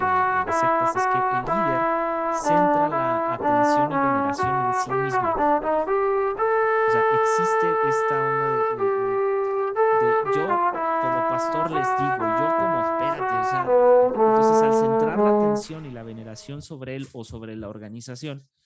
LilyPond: \new Staff \with { instrumentName = "trombone" } { \time 4/4 \tempo 4 = 123 fis'4 e'4 fis'4 e'4~ | e'4 d'4 e'4 d'4 | cis'4 fis'4 g'8 fis'16 e'16 d'8 dis'8 | g'4 a'2.~ |
a'2 g'2 | a'4 g'8 f'8 e'2 | fis'4 e'2 fis'4 | b4 a2 gis4 | }